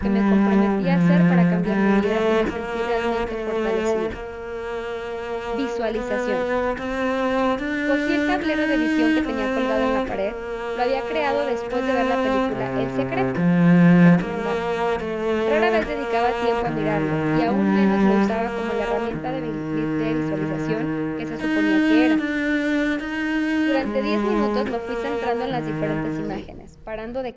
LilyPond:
\new Staff \with { instrumentName = "cello" } { \time 4/4 \tempo 4 = 73 g4 f4 g8 a8 ais4 | a4 ais2~ ais16 b8.~ | b16 c'4 d'4 dis'4 c'8.~ | c'16 ais2 c'4 c8.~ |
c16 f4 ais4 a4 ais8.~ | ais16 dis4 g4 ais4 dis8.~ | dis2 dis'4 d'4 | dis'4 gis4 ais4 dis4 | }